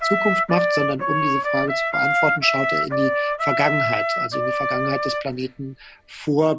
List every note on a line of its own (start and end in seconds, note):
0.00 0.48 E5
0.49 0.97 D5
0.99 1.44 C#5
1.44 1.68 D5
1.68 1.92 E5
1.92 2.40 F5
2.41 2.89 E5
2.90 3.38 D5
3.38 4.31 E5
4.31 5.27 D5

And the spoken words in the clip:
Zukunft macht, sondern um diese Frage zu beantworten, schaut er in die Vergangenheit, also in die Vergangenheit des Planeten vor